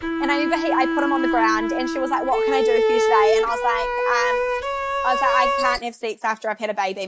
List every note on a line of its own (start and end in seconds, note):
0.01 2.31 E4
2.31 3.46 A4
3.48 4.62 B4
4.62 5.77 C#5